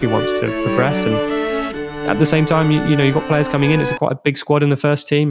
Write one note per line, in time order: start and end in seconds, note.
0.00 0.43 D4
0.00 0.43 F#4
0.00 3.56 A4
0.00 0.44 D5
0.43 0.64 A3
0.43 0.86 E4
0.43 0.86 C#5
0.64 0.86 G3
0.86 1.07 F#3
0.86 1.49 D4
0.86 1.29 D5
1.08 1.29 D3
1.29 1.72 A3
1.29 1.72 E5
1.49 1.71 C#4
1.72 2.71 D3
1.72 3.97 D4
1.72 3.56 F#5
2.71 3.14 D4
3.15 3.57 C4
3.56 3.97 B3
3.56 3.97 B4
3.56 3.97 G#5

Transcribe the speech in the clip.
He wants to progress, and at the same time, you, you, know, you've got players coming in. It's a quite a big squad in the first team.